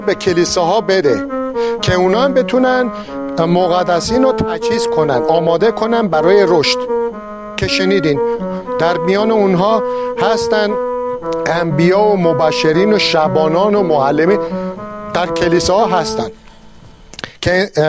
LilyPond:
\new Staff \with { instrumentName = "bassoon" } { \time 4/4 \tempo 4 = 118 gis2 cis'8 c'8 ais8 gis8 | fis4 gis4 cis4 gis4 | a4 ais4 dis4 gis4 | ais4 b8 ais8 gis4 cis'4 |
ais8 fis8 b4 b,4 b4 | ais4 b4 e4 fis4 | b4 e4 fis4 b,4 | e8 fis8 gis4 e4 a4 | }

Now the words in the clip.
به کلیساها بده که اونا هم بتونن مقدسین رو تجهیز کنن آماده کنن برای رشد. که شنیدین در میان اونها هستن انبیا و مبشرین و شبانان و معلمین در کلیساها هستن. که